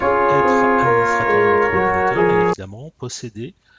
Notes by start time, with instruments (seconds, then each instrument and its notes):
0.00 tuba C#4, trombone F4, horn G#4, trumpet C#5
0.43 tuba C4
0.84 tuba A#3, horn A#4
1.26 tuba G#3
1.72 tuba F#3, trombone F#4
2.14 tuba F3, trombone G#4